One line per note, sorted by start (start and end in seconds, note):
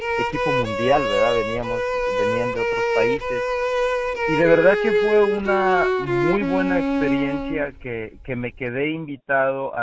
0.00 0.32 A#4
0.32 0.64 B4
0.64 1.60 C#5
1.62 2.55 B4
2.55 3.19 A#4
3.20 4.14 B4
4.14 4.44 A#4
4.44 5.40 G#4
5.45 6.06 F#4
6.06 6.38 F4
6.39 7.67 C#4